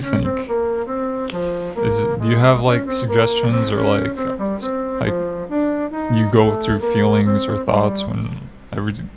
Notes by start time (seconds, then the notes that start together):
0.00 C#4
0.22 C4
0.47 A#3
0.86 C4
1.31 F3
1.74 A#3
2.18 G#3
2.66 C#4
2.85 C4
3.07 A#3
3.50 C4
3.74 C#4
4.15 C4
4.38 G3
4.60 C4
5.04 F3
5.48 D4
5.91 D#4
6.36 A3
6.79 A#3
7.24 C4
7.66 G3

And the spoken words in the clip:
think? Is do you have like suggestions or like like you go through feelings or thoughts when every